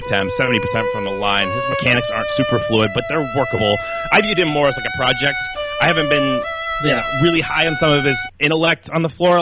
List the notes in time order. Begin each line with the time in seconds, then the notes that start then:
0.01 B4
1.38 C#5
1.84 D5
2.79 E5
4.63 F#5
5.56 D5
6.43 E5
7.41 F#5